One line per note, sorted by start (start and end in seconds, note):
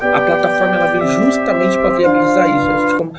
0.00 1.01 B3
0.00 2.01 G4
0.00 1.50 D5
0.00 1.00 G5
1.00 2.01 C4
1.00 2.00 E5
1.50 2.50 C5
2.01 2.99 D4
2.01 2.99 F4
2.01 2.99 F5
2.53 2.99 B4